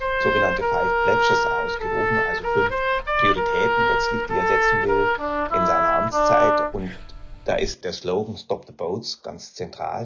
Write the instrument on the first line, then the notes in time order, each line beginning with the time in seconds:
oboe
0.00 C5
0.60 A#4
1.80 A4
2.42 A#4
2.70 C5
3.06 D5
3.36 A#4
4.29 A4
4.87 A#4
5.18 D4
5.49 E4
6.11 D4